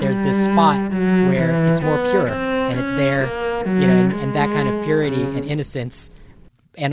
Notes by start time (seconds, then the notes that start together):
0.00 G3
0.90 F#3
1.38 E3
1.81 B3
2.28 C4
2.74 C#4
3.21 A#3
3.65 F#3
4.12 G#3
5.03 C#3